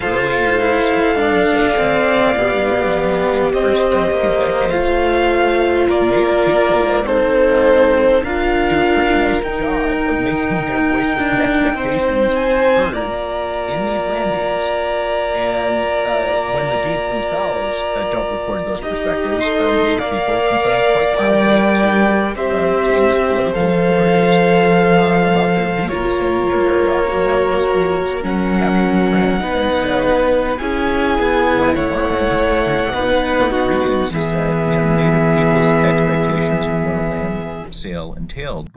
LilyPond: <<
  \new Staff \with { instrumentName = "violin" } { \time 4/4 \tempo 4 = 51 f''2. dis''4 | f''4 d''4 c''4 f''4 | g''2~ g''8 gis''8 ais''4~ | ais''1~ |
ais''8 c'''8 f''4 g''4 e''4 | f''2 cis''2 | fis''2 gis''4 fis''4~ | fis''4 e''2. | }
  \new Staff \with { instrumentName = "violin" } { \time 4/4 c''4 d''2 c''4~ | c''4 ais'4 a'4 ais'4~ | ais'2 c''4 d''4~ | d''1 |
dis''4 d''2 c''4~ | c''2 ais'2~ | ais'4 b'4 gis'4 cis''4 | b'8 fis'8 gis'2. | }
  \new Staff \with { instrumentName = "viola" } { \time 4/4 a'2 g'2 | f'2 dis'4 f'4 | dis'2. f'4~ | f'1 |
g'8 a'8 ais'2 g'4 | a'2 f'4 fis'4 | cis'4 dis'4 e'2 | dis'4 b2. | }
  \new Staff \with { instrumentName = "cello" } { \time 4/4 f'8 e'8 d'8 c'8 b4 c'8 ais8 | a4 ais4 c'4 d'4 | dis'4. d'8 c'4 ais4~ | ais1 |
dis'4 ais4 g4 c'4 | f2 ais2 | fis4 b4 cis'8 b8 a4 | b4 e2. | }
>>